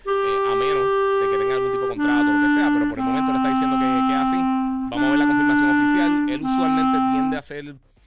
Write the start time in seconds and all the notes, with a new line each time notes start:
0.05 G4
1.96 D4
2.95 C4
4.93 D4
6.40 C4